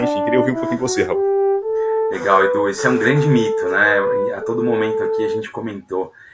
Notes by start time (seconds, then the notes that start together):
0.00 D4
0.52 E4
0.82 F#4
1.10 G4
1.62 A4
2.17 B4
2.75 A4
3.80 B4
4.38 A4